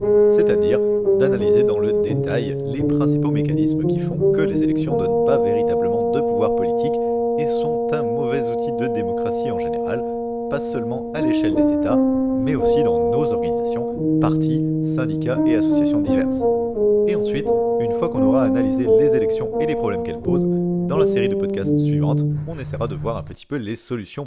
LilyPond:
\new Staff \with { instrumentName = "tuba" } { \time 4/4 \tempo 4 = 86 gis4. g8 gis4 cis4 | d4 dis8 f8 g8 dis8 ais4~ | ais1~ | ais1 |
dis'8 d'8 c'4 ais2 | dis2 dis'8 d'8 c'8 ais8 | gis4 ais4 c'4 a4 | ais4 f4 g4 d4 | }